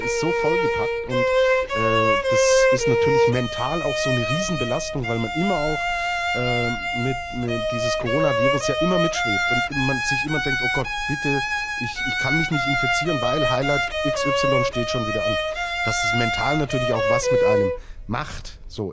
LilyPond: \new Staff \with { instrumentName = "violin" } { \time 4/4 \tempo 4 = 108 ais'2 c''4 cis''4 | c''4 ais'4 dis''2~ | dis''4 f''2.~ | f''4. dis''4 cis''4 dis''8~ |
dis''8 f''4 gis''4 fis''4 gis''8~ | gis''4. fis''4 f''4 dis''8~ | dis''8 f''8 dis''8 cis''4 dis''4. | f''2 dis''8 cis''8 b'4 | }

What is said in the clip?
ist so vollgepackt und äh, das ist natürlich mental auch so eine Riesenbelastung, weil man immer auch äh, mit, mit dieses Coronavirus ja immer mitschwebt und man sich immer denkt, oh Gott, bitte, ich, ich kann mich nicht infizieren, weil Highlight XY steht schon wieder an. Dass es mental natürlich auch was mit einem macht, so